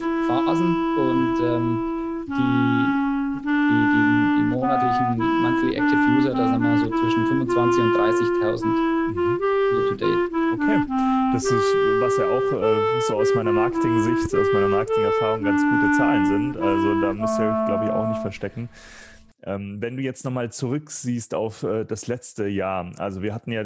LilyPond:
\new Staff \with { instrumentName = "clarinet" } { \time 4/4 \tempo 4 = 105 e'1 | cis'2 d'2 | b4 e'4 d'4 c'8 d'8 | e'4 f'2 e'4 |
f'8 g'4 f'8 e'8 d'8 c'4 | g'2 a'4 g'8 f'8 | e'4 g'4 a'4 d'4~ | d'4 e'4 a2 | }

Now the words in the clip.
Phasen und ähm, die die, die, die monatlichen Monthly Active User, da sind wir so zwischen 25 und 30.000 mhm. year to date. Okay, das ist, was ja auch äh, so aus meiner Marketing-Sicht, aus meiner Marketing-Erfahrung ganz gute Zahlen sind. Also da müsst ihr euch, glaube ich, auch nicht verstecken. Ähm, wenn du jetzt nochmal zurücksiehst auf äh, das letzte Jahr, also wir hatten ja